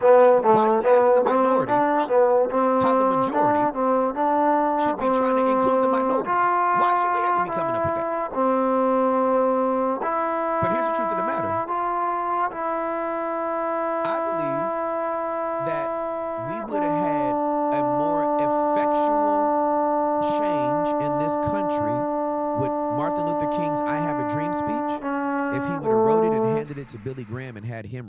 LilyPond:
\new Staff \with { instrumentName = "trombone" } { \time 4/4 \tempo 4 = 72 b8 a8 b8 c'8 d'8 b8 c'4 | d'8 c'8 d'4 c'4. f'8~ | f'4 e'4 c'2 | e'2 f'4 e'4~ |
e'1 | d'1~ | d'1~ | d'2 cis'4 a4 | }